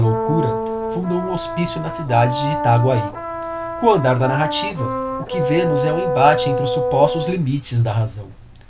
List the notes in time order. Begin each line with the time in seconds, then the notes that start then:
0.00 A3
1.02 E4
2.07 D4
3.14 E4
4.21 D4
4.73 C4
5.27 B3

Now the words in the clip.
loucura, fundou um hospício na cidade de Itaguaí. Com o andar da narrativa, o que vemos é um embate entre os supostos limites da razão.